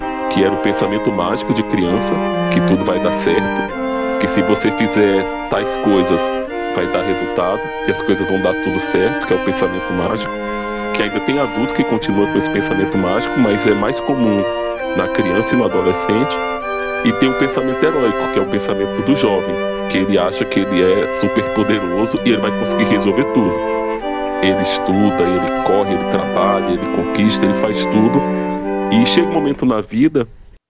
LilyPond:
<<
  \new Staff \with { instrumentName = "violin" } { \time 4/4 \tempo 4 = 65 c''2 d''4 dis''8 g''8 | f''2 dis''4 f''4 | g''2. f''4~ | f''4 g''4 f''4 ais''4 |
g''4 f''4 g''8 f''8 e''4 | d''2 e''2 | d''4 c''4 d''4 e''4 | d''4 c''2 b'4 | }
  \new Staff \with { instrumentName = "flute" } { \time 4/4 g'4 gis'2 ais'4 | c''4 ais'4 c''4 ais'4~ | ais'2 c''2 | ais'2. d''4 |
c''4 d''2 c''4 | b'2 c''2 | b'4 a'4 g'2~ | g'8 f'8 e'4 a'4 g'4 | }
  \new Staff \with { instrumentName = "saxophone" } { \time 4/4 dis'2 f'4 dis'8 d'8 | c'4 d'4 g'4 f'4 | dis'1 | d'4 dis'4 f'2 |
e'4 a'4 g'2~ | g'1~ | g'8 f'8 e'4 d'4 c'4 | b4 c'4 d'2 | }
  \new Staff \with { instrumentName = "cello" } { \time 4/4 c'8 ais8 gis4 g8 f8 g4 | a4 ais4 c'4 d'4 | dis'4. d'8 c'8 ais8 gis4 | ais4 dis4 d'4 ais4 |
c'2 b4 c'4 | g2 c'2 | g4 a4 b4 c'4 | g4 a8 g8 fis4 g4 | }
>>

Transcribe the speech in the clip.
que era o pensamento mágico de criança, que tudo vai dar certo, que se você fizer tais coisas vai dar resultado e as coisas vão dar tudo certo, que é o pensamento mágico, que ainda tem adulto que continua com esse pensamento mágico, mas é mais comum na criança e no adolescente, e tem um pensamento heróico, que é o pensamento do jovem, que ele acha que ele é super poderoso e ele vai conseguir resolver tudo. Ele estuda, ele corre, ele trabalha, ele conquista, ele faz tudo, e chega um momento na vida